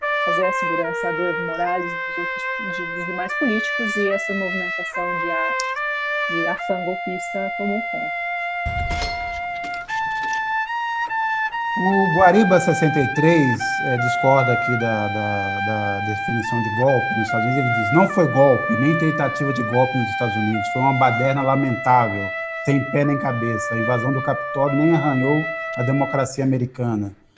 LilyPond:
\new Staff \with { instrumentName = "trumpet" } { \time 4/4 \tempo 4 = 73 d''8 c''8 ais'4 c''2 | d''4 e''4 c''4 d''4 | f''1 | a''4 ais''8 a''8 ais''8 a''8 g''4 |
a''8 g''8 f''4 g''2 | a''8 g''8 f''4 d''2 | g''4 f''4 e''2 | d''2 e''2 | }